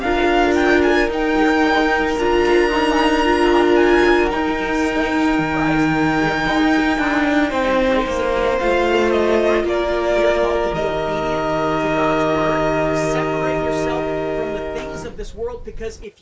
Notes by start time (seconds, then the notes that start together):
0.00 D4 F4 A#4 F5
0.54 G5
0.82 G#5
1.08 D#4 G5
2.17 D4 F4 A#5
2.71 D#4
3.24 F4
3.75 G#5
4.29 D#4 G5
5.38 D#3
6.47 D#4
6.98 D4
7.49 C4 C5
8.06 A#3
8.58 A3 F4 F5
9.11 D#5
9.63 A#3 A#4 D5
10.73 D#3 G4 D#5